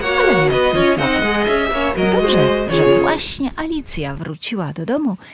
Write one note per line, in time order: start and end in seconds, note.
0.00 0.48 A#3
0.00 0.72 F#4
0.00 0.50 C#5
0.00 0.48 F#5
0.48 0.75 B3
0.48 0.74 B4
0.48 0.97 D#5
0.72 0.98 C#4
0.72 0.96 F4
0.72 0.97 C#5
0.97 1.22 C4
0.97 1.23 D#4
0.97 1.69 D#5
0.97 1.45 F#5
1.22 1.46 G#3
1.22 1.72 G#4
1.46 1.70 C#4
1.46 1.94 E5
1.70 1.94 A#3
1.70 1.94 C#4
1.70 1.95 C#5
1.94 2.18 F#3
1.94 2.67 F#4
1.94 2.19 A#4
1.94 2.68 D#5
2.18 2.67 G#3
2.18 2.69 C5
2.67 3.16 C#3
2.67 3.18 F4
2.67 3.18 G#4
2.67 3.17 C#5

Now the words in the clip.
ale miał z tym kłopot. Dobrze, że właśnie Alicja wróciła do domu